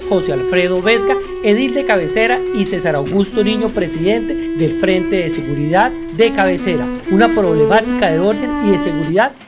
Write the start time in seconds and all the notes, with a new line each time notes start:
0.00 F#4
0.82 G4
1.25 F#4
3.31 B3
3.74 E4
6.20 C#4
6.58 B3
7.06 E4
7.43 A3
7.84 B3
8.06 C#4
8.30 D4